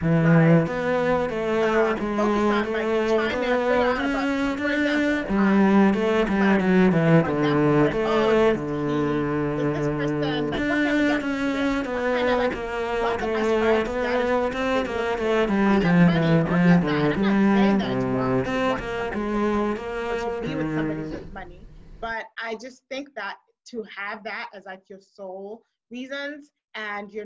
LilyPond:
\new Staff \with { instrumentName = "cello" } { \time 4/4 \tempo 4 = 91 e4 b4 a4 gis4 | a4 b4 cis'4 d'4 | g4 a8 g8 fis8 e8 d4 | a4 d2. |
d'4 cis'4 b4 ais4 | a4 b4 c'8 ais8 a8 g8 | f8 e8 f8 d8 g4 c4 | c'8 ais8 gis4 ais4 dis4 | }